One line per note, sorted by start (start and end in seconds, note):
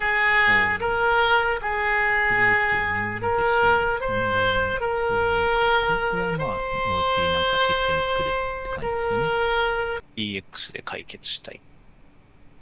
0.00 0.79 G#4
0.80 1.60 A#4
1.61 3.21 G#4
3.21 4.00 A#4
4.00 4.80 C5
4.80 6.38 A#4
6.38 8.78 C5
8.81 10.00 A#4